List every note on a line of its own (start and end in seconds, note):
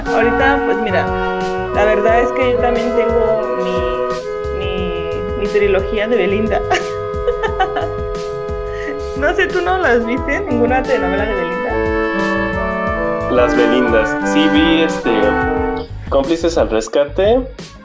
0.00 0.86 A#3
0.00 0.83 C#4
0.00 0.87 F#4
0.00 1.67 F#5
0.86 1.69 F#3
0.86 2.53 F#4
0.86 1.69 A#4
1.67 2.51 B3
1.67 10.83 B4
1.67 2.50 D#5
2.51 2.92 G#3
2.51 3.35 G#4
2.51 3.35 E5
2.92 3.33 A#3
3.35 4.19 B3
3.35 4.18 F#4
3.35 4.18 D#5
4.18 10.01 E3
4.18 10.85 G#4
4.18 11.68 E5
10.01 10.43 E4
10.45 10.87 D4
10.83 13.33 A4
10.83 11.68 A4
10.89 11.27 C#4
11.27 11.67 B3
11.67 12.09 A3
11.67 12.54 E4
11.67 12.54 C#5
12.13 12.51 G3
12.51 12.93 F#3
12.51 13.34 A3
12.51 14.21 D5
12.93 13.34 E3
13.34 14.19 D3
13.34 15.00 D4
13.34 13.77 G4
13.78 14.20 F#4
14.19 14.61 G3
14.19 15.01 G4
14.19 15.03 B4
14.62 15.02 F#3
15.01 15.43 E3
15.01 15.85 C4
15.01 15.85 F#4
15.01 15.86 A4
15.43 15.85 D#3